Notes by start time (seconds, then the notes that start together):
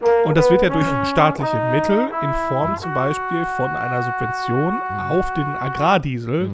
0.01 A#3
0.35 B3
0.67 C#4
1.41 D#4
2.10 E4
2.82 F#4